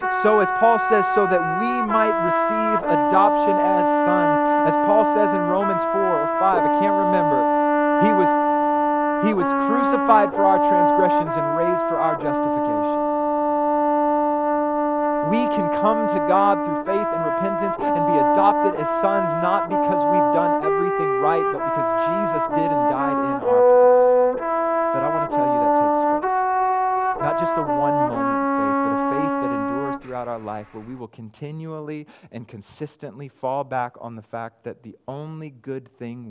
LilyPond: \new Staff \with { instrumentName = "trombone" } { \time 4/4 \tempo 4 = 64 fis'2 e'4 d'4~ | d'2 e'4 d'4~ | d'2 cis'4 d'4 | e'4 d'2.~ |
d'2 e'4 d'4 | e'4 d'4 g'4 e'4 | d'8 cis'8 b4 e'4 d'4 | fis'4 e'8 d'8 cis'2 | }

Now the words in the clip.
So, as Paul says, so that we might receive adoption as sons. As Paul says in Romans 4 or 5, I can't remember, he was, he was crucified for our transgressions and raised for our justification. We can come to God through faith and repentance and be adopted as sons, not because we've done everything right, but because Jesus did and died in our place. But I want to tell you that takes faith. Not just a one moment faith, but a faith that endures throughout our life where we will continually and consistently fall back on the fact that the only good thing